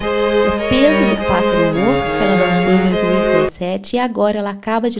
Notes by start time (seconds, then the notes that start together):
0.00 G#3 G#4 C5 D#5
0.58 A#4 C#5
0.86 G3
1.17 G#3 G#4 C5
1.72 C#3 C#5 F5
2.04 D#3
2.33 F3
2.62 F#3
2.90 G#3 C5 D#5
3.22 F#4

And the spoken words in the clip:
O Peso do Pássaro Morto, que ela lançou em 2017, e agora ela acaba de